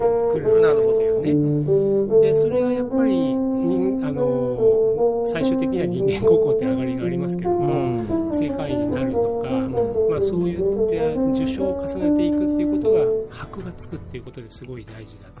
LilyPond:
\new Staff \with { instrumentName = "tuba" } { \time 4/4 \tempo 4 = 145 ais4 a2 d4 | g4 a4 b4 c'4~ | c'2 b4 a4 | ais4 c'4 f8 g8 a4 |
c'4 f4 f'4. e'8 | d'8 cis'8 d'8 c'8 ais4 c'8 ais8 | a8 g8 f8 g8 a8 ais8 c'4 | cis'4 d'2 a4 | }